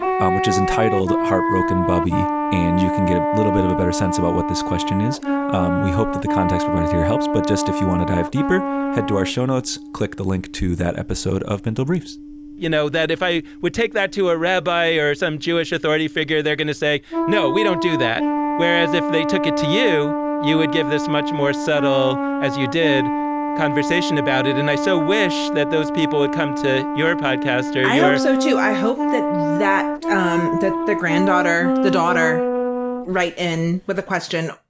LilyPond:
\new Staff \with { instrumentName = "saxophone" } { \time 4/4 \tempo 4 = 58 fis'4 e'4 d'2~ | d'4 cis'4 d'2 | cis'4 d'2.~ | d'1~ |
d'8 e'4 d'2~ d'8~ | d'4 cis'4 d'2~ | d'2. c'4 | d'4 e'4 d'8 c'8 b4 | }